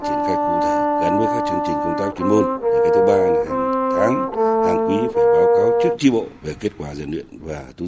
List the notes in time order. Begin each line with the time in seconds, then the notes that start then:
0.00 D4
2.19 C4
2.60 A#3
3.46 C4
4.33 A3
5.12 A#3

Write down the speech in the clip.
triển khai cụ thể gắn với các chương trình công tác chuyên môn cái thứ ba là hàng tháng hàng quý phải báo cáo trước tri bộ về kết quả rèn luyện và tu